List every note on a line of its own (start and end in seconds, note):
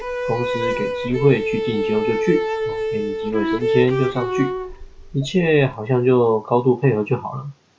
0.00 1.10 B4
1.13 3.33 A4
3.33 3.60 E4
3.60 3.87 A4
3.89 4.15 G4
4.15 4.70 F#4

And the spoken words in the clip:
公司给机会去进修就去，哦，给你机会升迁就上去。一切好像就高度配合就好了，